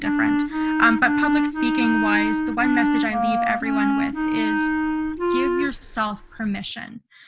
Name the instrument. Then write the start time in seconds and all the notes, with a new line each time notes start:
clarinet
0.00 D4
0.49 D#4
1.02 D4
1.52 D#4
2.57 D4
3.08 A#3
3.60 C#4
4.12 D#4
5.17 F4